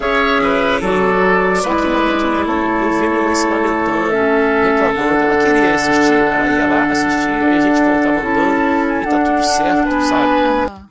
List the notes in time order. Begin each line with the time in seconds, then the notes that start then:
0.00 C#4 G#4 C#5 E5
0.43 B4
0.80 F#3 F#4 A4 D5
1.62 G#3 E4 B4
2.46 A3 A4 C#5
4.10 C#4 E5
4.94 D3 D4 F#5
7.39 D4
8.21 C#4 E4 A5
8.88 G#5
9.03 D4 F#5
9.85 B3 B4 G#5